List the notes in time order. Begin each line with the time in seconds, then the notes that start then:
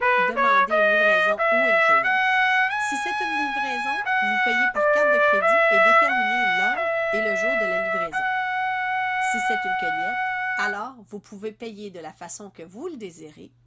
0.01 B4
0.35 C#5
0.70 D#5
1.38 E5
2.03 F#5
2.69 G#5
4.05 F#5
4.74 D5
5.41 E5
6.08 F#5
6.76 E5
8.11 F#5